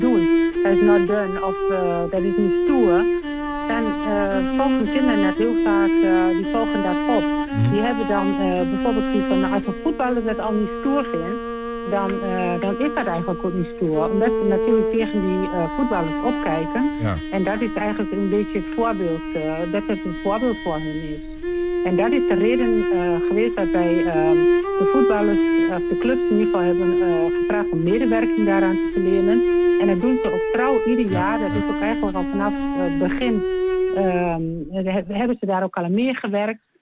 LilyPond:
\new Staff \with { instrumentName = "viola" } { \time 4/4 \tempo 4 = 56 e'8 f'8 g'4 f'4 d'4 | c'8 d'8 e'4 d'4 cis'4 | c'4 ais2.~ | ais4 a4 d'2 |
dis'1 | f'2 e'8 f'8 g'8 e'8 | f'2 e'4 f'4 | a'4 d'4 cis'4 fis'4 | }